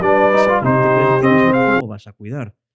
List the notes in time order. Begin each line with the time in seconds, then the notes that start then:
0.00 G3 D4 B4 D5
0.31 D#4
0.48 F4
0.60 C3 D#4 G4 C5
1.21 C4 D#5
1.53 G#4 F5